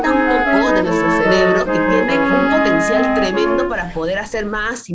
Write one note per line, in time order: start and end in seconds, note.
0.00 0.44 C4
0.00 0.41 D#4
0.00 0.83 G#4
0.00 0.22 G#5
0.24 0.44 F#5
0.44 0.64 C#4
0.44 0.63 C#4
0.44 0.63 E5
0.63 0.84 B3
0.63 0.84 D#4
0.63 0.84 D#5
0.84 1.23 A3
0.84 1.24 E4
0.84 1.65 A4
0.84 1.23 C#5
1.23 1.64 F#3
1.23 1.64 F#4
1.23 1.64 D#5
1.64 1.86 G#3
1.64 2.05 D#4
1.64 3.71 G#4
1.64 2.06 C5
1.86 2.06 F#3
2.06 2.26 E3
2.06 2.88 C#4
2.06 2.49 C#5
2.27 2.48 F#3
2.49 3.30 G#3
2.49 3.30 D#5
2.88 3.29 C4
3.30 3.70 C#3
3.30 3.72 F4
3.30 3.71 C#5